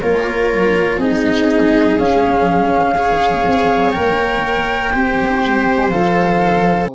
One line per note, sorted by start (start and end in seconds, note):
0.00 0.97 A#3
0.00 1.00 F4
0.00 0.98 A#4
0.00 0.98 C#5
0.97 1.96 C4
0.97 1.98 D#4
0.97 2.94 G#4
0.97 1.97 D#5
1.97 3.45 C#4
1.97 2.95 C#4
1.97 3.91 F5
2.95 3.93 G#4
2.95 4.92 C#5
3.47 3.96 C4
3.91 4.94 A#3
3.91 4.91 A#4
3.91 5.87 G5
4.92 5.92 C4
4.92 5.91 G4
4.92 6.88 C5
5.89 6.88 F3
5.89 6.88 A4
5.89 6.88 F5